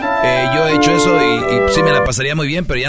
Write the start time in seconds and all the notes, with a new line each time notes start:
0.00 C#4 E4 F5 A5
0.18 E5
0.36 G5
0.68 D4 F4 A4 F5
1.36 G3 G4 E5
1.43 B4
1.74 F4 D5